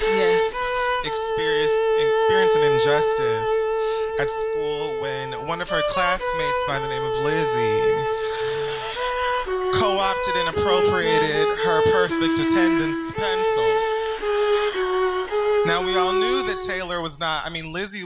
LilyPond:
\new Staff \with { instrumentName = "violin" } { \time 4/4 \tempo 4 = 114 a'4 b'4 a'2~ | a'1~ | a'2~ a'8. d''8 cis''8 b'16~ | b'8. a'2.~ a'16~ |
a'4 b'4 fis'4 b'4 | gis'4 a'8 gis'8 a'4 e'4~ | e'4 a'2 gis'4 | fis'4 gis'4 fis'2 | }